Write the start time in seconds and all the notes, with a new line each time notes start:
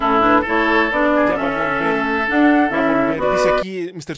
0.00 A2 C#4 E4 A4
0.20 D4 B4
0.41 E4 A4
0.47 A3 C#5
0.91 B3 D4 D5
1.15 G#4
1.33 C#4 A4 E5
1.82 A3
2.27 D4 F#5
2.69 C#4 E4 E5
3.17 B3 F#4 B4 D5